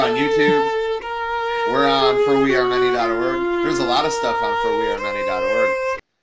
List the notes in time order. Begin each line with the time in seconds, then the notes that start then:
0.00 A4
1.01 A#4
1.99 G#4
2.49 F#4
3.00 F4
3.99 A#4
4.97 C5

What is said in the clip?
on YouTube. We're on forwearemany.org. There's a lot of stuff on forwearemany.org.